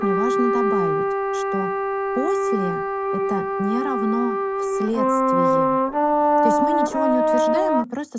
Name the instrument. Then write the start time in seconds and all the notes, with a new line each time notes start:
trombone
0.00 G4
4.93 C4
5.92 D4
6.90 D#4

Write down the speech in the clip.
мне важно добавить, что после это не равно вследствие. То есть мы ничего не утверждаем, мы просто